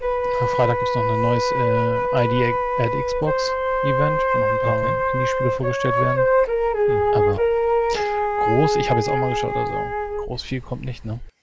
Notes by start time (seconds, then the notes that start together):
0.00 B4
3.25 C5
5.61 C#5
6.16 C5
6.47 A#4
6.74 G#4
7.36 A#4
7.95 G#4